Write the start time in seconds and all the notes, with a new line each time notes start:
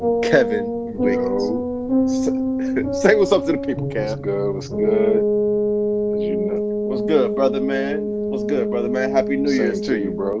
0.00 A#3
0.98 B3
1.88 C4
2.83 C#4
3.76 C#3
4.71 G#3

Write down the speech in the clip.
Kevin Wiggins. Say what's up to the people, Kev. What's good? What's good? As you know. What's good, brother man? What's good, brother man? Happy New Same Year's to you, bro.